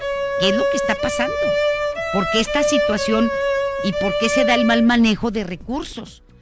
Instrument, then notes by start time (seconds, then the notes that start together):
violin
0.00 C#5
0.98 D5
1.94 E5
2.46 D5
2.96 C#5
3.92 D5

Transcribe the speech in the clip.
qué es lo que está pasando. ¿Por qué esta situación y por qué se da el mal manejo de recursos